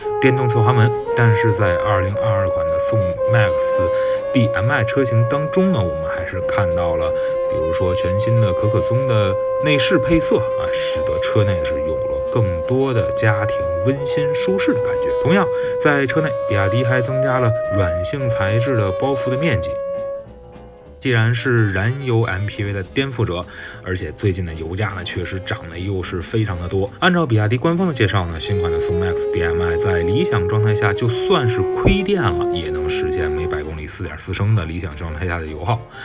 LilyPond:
\new Staff \with { instrumentName = "horn" } { \time 4/4 \tempo 4 = 57 gis'4 ais'8 c''8 cis''4 c''4 | cis''2 c''2~ | c''1~ | c''16 cis''4 b'2 cis''8.~ |
cis''16 dis''4 cis''2 b'8.~ | b'1~ | b'2. gis'4~ | gis'4. fis'4 f'8 fis'4 | }